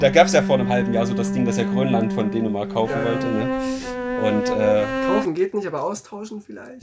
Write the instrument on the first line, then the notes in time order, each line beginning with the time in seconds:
cello
0.00 G3
2.86 C4
3.83 B3
4.78 C4